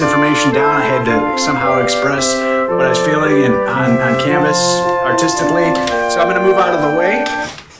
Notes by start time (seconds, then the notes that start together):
0.00 D4 F4 A4 D5
0.51 A3 E4 C5
1.05 D4 F4 F5
1.32 C4
1.60 B3 G4 D5
2.15 C4 C5 E5
2.67 F3 A4 D5
3.19 G3 G4 B4
3.73 C3 C5 E5
4.28 F3 F4 A5
4.83 F4
5.09 E4
5.34 D4 D5
5.62 C4
5.89 A#3 G5
6.65 E4
6.95 D4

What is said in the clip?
information down. I had to somehow express what I was feeling and on, on canvas artistically. So I'm going to move out of the way,